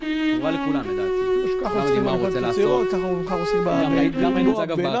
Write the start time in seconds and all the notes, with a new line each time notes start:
0.01 D#4
0.40 C#4
0.84 F#4
1.65 G#4
2.08 F#4
3.28 G#4
3.69 C#4
4.13 C4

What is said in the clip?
ברורה לכולם לדעתי. ככה הוא משחק הוא בנבחרת הצעירות. ככה הוא הוא משחק ב... גם, ראי- גם ראינו את זה אגב באילת.